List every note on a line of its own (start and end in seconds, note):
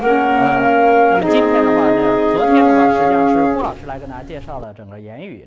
0.00 1.20 A#3
0.00 1.19 C#4
0.00 1.22 A#4
0.00 0.60 F#5
0.61 1.21 F5
1.19 2.41 C4
1.19 2.39 D#4
1.19 3.64 G#4
1.19 2.37 D#5
2.37 3.61 C#4
2.37 3.57 F5
2.44 3.64 C#4